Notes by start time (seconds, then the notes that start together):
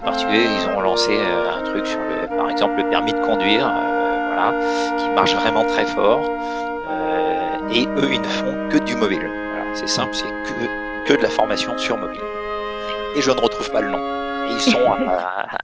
0.00 A3 C4 C5 F5
0.40 D#5
0.75 A#3 F4 A#4 D5
1.52 C4 D#4 D#5
1.89 A4
2.25 A#3 D4 A#4 F5
6.82 D#3 D#4 G5
7.60 G3 D#5
9.11 G#3 G#4 C5
11.04 A#3
11.38 C4 D#5
12.16 G#3 G#4 C5
13.65 C#4 C#5 F5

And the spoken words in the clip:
particulier, ils ont lancé euh, un truc sur le, par exemple, le permis de conduire, euh, voilà, qui marche vraiment très fort. et eux, ils ne font que du mobile. Voilà, c'est simple, c'est que que de la formation sur mobile. Et je ne retrouve pas le nom. Et ils sont à,